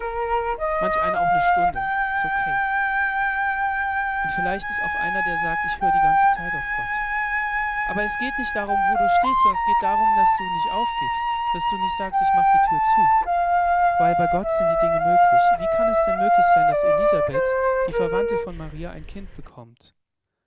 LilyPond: \new Staff \with { instrumentName = "flute" } { \time 4/4 \tempo 4 = 104 ais'4 dis''4 f''4 g''4~ | g''1 | gis''2 g''4 gis''4~ | gis''2. g''8 f''8 |
c'''8 ais''8 a''4 ais''2~ | ais''4 g''4 a''4 f''4~ | f''4 e''4 f''4 e''4 | f''4 d''4 c''4 ais'4 | }